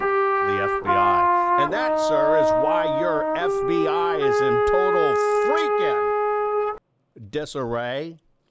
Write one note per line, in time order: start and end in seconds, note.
0.00 0.82 G4
0.86 1.71 F4
1.71 3.40 D#4
3.40 4.21 G4
4.21 6.75 G#4